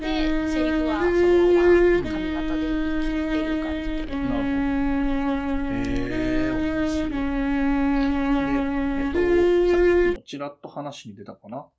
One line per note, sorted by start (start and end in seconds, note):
0.00 0.99 D#4
0.99 2.01 F4
2.03 4.07 D#4
4.07 6.10 C#4
6.10 7.10 D#4
7.10 9.14 C#4
9.14 10.16 F4